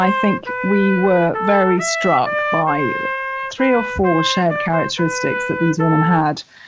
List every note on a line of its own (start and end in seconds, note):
0.00 0.44 C5
0.45 1.33 B4
1.33 1.78 A4
1.78 2.23 E5
2.24 2.66 D5
2.66 3.56 C5
3.58 4.03 B4
4.03 4.48 C5
4.49 4.71 D5
4.71 4.94 C5
4.97 5.78 B4
5.78 6.23 A4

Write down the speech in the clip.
I think we were very struck by three or four shared characteristics that these women had.